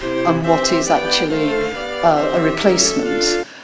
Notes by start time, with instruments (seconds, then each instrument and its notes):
0.00 cello C3, viola E4, violin G4 C5
0.43 cello C4, viola G4, violin C5 E5
0.84 cello B3, violin D5 G5
1.28 cello A3, viola A4, violin C5 F5
1.72 cello B3, viola G4, violin D5
2.14 cello C4, violin C5 E5
2.58 cello C#4, violin A#4
2.79 violin A4
3.00 cello D4, viola F4, violin F5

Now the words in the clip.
and what is actually uh, a replacement.